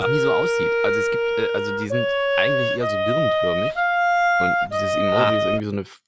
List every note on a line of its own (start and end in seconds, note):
0.00 1.87 A#4
1.89 2.79 C#5
2.79 3.73 D#5
3.74 4.68 F5
4.70 5.60 D#5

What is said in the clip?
das nie so aussieht. Also es gibt, äh, also die sind eigentlich eher so birnenförmig. Und dieses Emoji Ah. ist irgendwie so eine